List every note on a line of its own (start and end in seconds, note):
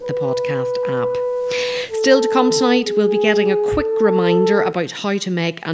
0.00 1.89 B4
1.89 2.83 A4
2.83 3.77 G#4
3.77 4.72 A4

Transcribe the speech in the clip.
the podcast app. Still to come tonight, we'll be getting a quick reminder about how to make a